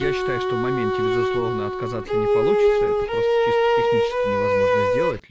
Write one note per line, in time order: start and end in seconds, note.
0.00 2.05 F#4
2.07 3.08 G#4
3.08 4.10 A#4
4.10 5.13 B4